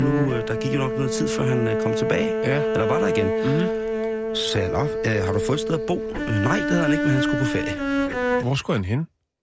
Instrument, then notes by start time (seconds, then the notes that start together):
cello
0.00 D3
0.28 A3
6.17 D4
7.77 C#4
8.13 B3